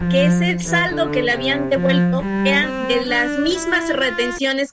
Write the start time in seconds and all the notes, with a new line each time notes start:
0.00 F3
0.66 E3
0.89 D3
1.30 C3
1.75 F3
2.21 G3
2.62 C4
3.06 D4
3.54 E4
3.98 F4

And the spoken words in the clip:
que ese saldo que le habían devuelto eran de las mismas retenciones